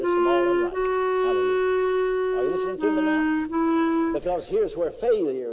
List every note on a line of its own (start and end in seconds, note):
0.00 0.69 F4
0.71 2.77 F#4
2.77 3.46 D#4
3.48 4.17 E4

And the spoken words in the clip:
us from all unrighteousness. Hallelujah. Are you listening to me now? Because here's where failure